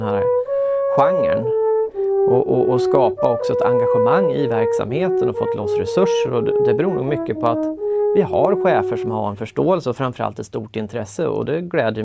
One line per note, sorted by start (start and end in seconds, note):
0.00 0.45 B4
0.45 1.41 C#5
1.41 1.90 A4
1.94 2.42 G4
2.42 3.15 F#4
3.17 3.40 D5
3.40 4.36 B4
4.36 4.85 A#4
4.88 5.34 F#4
5.34 5.58 A#4
5.59 5.83 G#4
5.83 6.32 A#4
6.33 6.80 G#4
6.80 7.04 F#4
7.06 7.30 E4
7.33 7.77 D#4
7.77 8.25 G#4
8.25 9.23 F#4